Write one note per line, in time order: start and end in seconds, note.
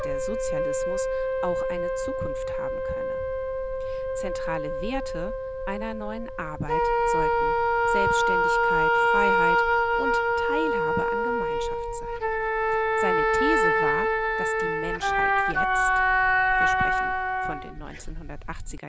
0.00 6.67 C5
6.68 12.20 A#4
12.20 14.98 A4
15.00 15.54 G4
15.54 17.76 F#4